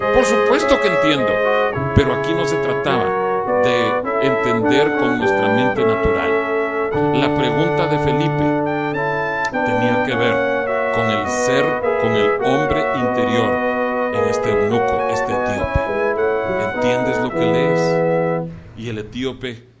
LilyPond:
<<
  \new Staff \with { instrumentName = "trumpet" } { \time 4/4 \tempo 4 = 104 dis''4 e''4 dis''4 cis''4~ | cis''2 d''4 e''4 | fis''4 g''4 e''2 | fis''2. g''8 a''8~ |
a''8 g''4 fis''4 e''4 dis''8~ | dis''8 e''4 fis''8 e''8 dis''4.~ | dis''4 e''8 fis''8 gis''16 a''16 gis''4. | fis''2 e''2 | }
  \new Staff \with { instrumentName = "horn" } { \time 4/4 c''4 cis''4 c''4 gis'4~ | gis'4 ais'4 b'4 a'4~ | a'4 b'4 a'2~ | a'1~ |
a'8 b'4 cis''2 b'8~ | b'4. cis''4 b'4.~ | b'4. cis''4 dis''8 cis''8 b'8 | cis''4 b'8 a'8 gis'2 | }
  \new Staff \with { instrumentName = "trombone" } { \time 4/4 gis'2~ gis'8 fis'8 e'4~ | e'4 fis'2 e'4 | d'8 cis'8 d'4 cis'2 | d'2.~ d'8 e'8~ |
e'8 d'4 cis'4 fis'4.~ | fis'8 gis'4 fis'2~ fis'8~ | fis'8 gis'4 fis'4. e'4~ | e'4 dis'4 b2 | }
  \new Staff \with { instrumentName = "tuba" } { \time 4/4 gis4 cis'4 gis4 cis4~ | cis4 fis4 b4 cis'4 | d'4 g4 a2 | d2~ d8 d'4 cis'8~ |
cis'8 b4 ais2 b8~ | b8 ais8 gis8 ais4 b4.~ | b8 ais8 gis8 ais4 b8 cis'8 gis8 | a8 fis8 b4 e2 | }
>>